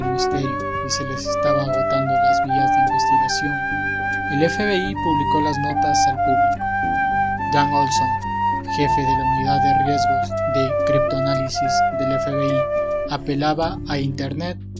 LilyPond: \new Staff \with { instrumentName = "flute" } { \time 4/4 \tempo 4 = 146 fis'4 cis''2 d''4 | e''4 f''4 g''4 a''4 | g''1 | ais''4. gis''8 g''4 f''4 |
g''2 a''2 | ais''4 a''2 g''4 | f''4 e''4 d''4 e''4 | f''4 e''4 d''2 | }